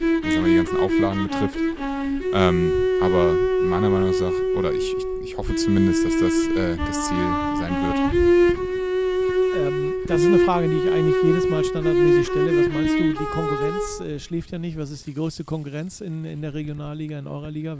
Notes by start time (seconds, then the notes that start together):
0.00 E4
0.22 D#4
0.43 E4
0.66 F#4
0.89 E4
1.12 D#4
1.28 C#4
1.54 E4
1.77 C#4
2.20 F#4
5.47 E4
6.77 D4
7.67 C#4
8.11 F4
8.54 F#4
10.08 F4
10.50 F#4
11.81 F4
12.27 F#4
12.49 F4
12.69 D#4
13.15 G#4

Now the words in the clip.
ich sag mal, die ganzen Auflagen betrifft. Ähm, aber meiner Meinung nach, oder ich, ich, ich hoffe zumindest, dass das äh, das Ziel sein wird. Ähm, das ist eine Frage, die ich eigentlich jedes Mal standardmäßig stelle. Was meinst du, die Konkurrenz äh, schläft ja nicht. Was ist die größte Konkurrenz in, in der Regionalliga, in eurer Liga?